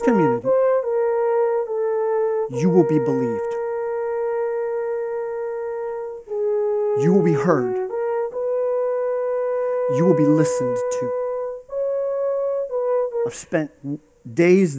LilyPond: \new Staff \with { instrumentName = "horn" } { \time 4/4 \tempo 4 = 144 ais'4 c''4 ais'2 | a'2 ais'2~ | ais'1~ | ais'2. gis'4~ |
gis'2 fis'4 ais'4 | b'1~ | b'1 | cis''2~ cis''8 b'4 ais'8 | }